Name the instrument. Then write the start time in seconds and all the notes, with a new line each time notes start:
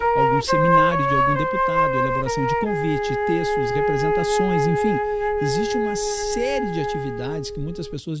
flute
0.00 A#4
0.47 C5
0.91 C#5
1.35 C5
2.25 A#4
2.65 G#4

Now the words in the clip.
algum seminário de algum deputado, elaboração de convite, textos, representações, enfim. Existe uma série de atividades que muitas pessoas